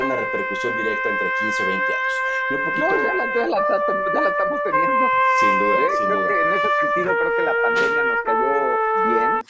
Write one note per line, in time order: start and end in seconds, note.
0.00 3.52 C5
3.56 4.72 D5
4.72 5.88 C5
5.88 7.05 D5
7.06 8.24 A#4
8.26 9.41 A4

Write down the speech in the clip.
una repercusión directa entre 15 o 20 años. Y un poquito... No, ya la, ya la, estamos teniendo. Sin duda, sin creo duda. Que en ese sentido, creo que la pandemia nos cayó bien.